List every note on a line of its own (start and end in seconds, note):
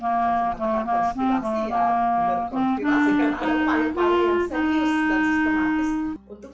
0.00 0.56 A#3
0.57 0.85 A3
0.85 1.13 A#3
1.14 1.41 C4
1.41 1.69 A3
1.69 2.51 A#3
2.51 2.79 C4
2.80 3.36 D4
3.40 3.93 D#4
3.93 4.49 F4
4.50 6.16 D#4